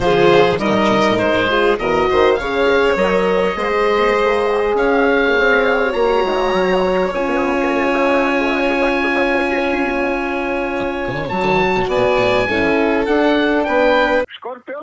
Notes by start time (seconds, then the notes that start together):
0.00 F3 F4 G#4 C5
0.58 G3 D#4 A#4 D#5
1.18 G#3 C5
1.48 F4 G#4
1.77 E2 F#4 A#4 D#5
2.09 D#3 C5
2.34 C#3 G#4 C#5 F5
2.95 F#3 A#4 D#5
3.55 G#3 G#4 C5
4.74 C#4 C#5 F5
5.39 C4
5.92 A#3 F#4 A#5
6.23 G#3
6.53 F#3
7.13 C#4 F4 G#5
11.28 F#3 F#4 A5
11.87 B3 D5 G#5
12.47 C#4 E4 A4
13.06 D4 F#5
13.63 B3 B4 G5